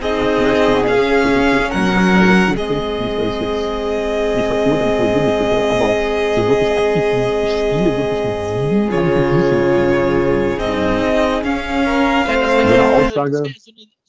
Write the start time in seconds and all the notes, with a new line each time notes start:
0.00 C4 D#4 G#4 D#5
0.86 C#4 F5
1.70 F#3 A#4 F#5
2.53 G#3 C4 G#4 D#5
8.89 C#3 F4 C#5
10.58 C4 D#4 D#5
11.42 C#4 F5
11.84 A#4
12.25 A3 C4 C5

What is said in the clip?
hat vielleicht mal pro Drittel ein oder zwei Wechsel gekriegt. Nicht, dass ich jetzt mich vertue, dann korrigiere mich bitte. Aber so wirklich aktiv, dieses, ich spiele wirklich mit sieben, habe ich jetzt nicht in Erinnerung. Und ähm, ja, das war so eher eine so, Aussage, eine, so, eine,